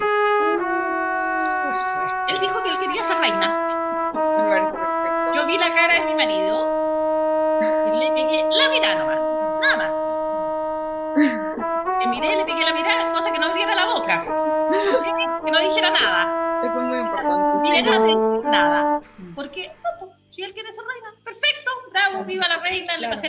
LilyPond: \new Staff \with { instrumentName = "trombone" } { \time 4/4 \tempo 4 = 101 gis'4 fis'2.~ | fis'4 e'2 dis'4 | e'2 dis'2~ | dis'1~ |
dis'2.~ dis'8 e'8 | fis'8 dis'8 e'2. | dis'4 e'4 dis'4 e'4~ | e'4 d'4 a4 d'4 | }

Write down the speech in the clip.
Uh, eso es. Él dijo que él quería ser reina. Me parece perfecto. Yo vi la cara de mi marido y le pegué la mirada nomás, nada más. Le miré, le pegué la mirada, cosa que no abriera la boca, que no dijera nada. Eso es muy importante. No pudiera decir nada. Porque, no, pues, si él quiere ser reina, perfecto, bravo, viva la reina, le pasé